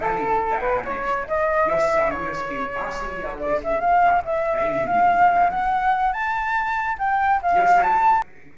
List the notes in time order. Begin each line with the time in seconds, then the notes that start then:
0.01 A4
0.60 B4
0.85 C#5
1.27 D#5
1.69 E5
2.10 C#5
3.39 D5
3.63 E5
3.80 F5
4.24 E5
4.86 F5
5.50 F#5
6.12 A5
6.98 G5
7.42 F5
7.82 A5